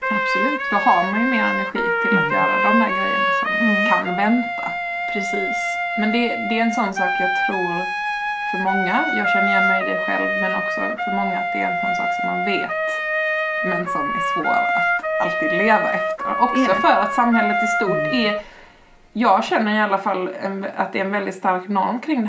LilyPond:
\new Staff \with { instrumentName = "trumpet" } { \time 4/4 \tempo 4 = 104 c''4 cis''4 c''4 ais'4 | c''4 cis''4 dis''4 f''4~ | f''1 | g''4 gis''2 fis''4 |
f''4 dis''2 f''4~ | f''2 dis''2 | cis''4 f''4 dis''2 | cis''2 f''4 dis''4 | }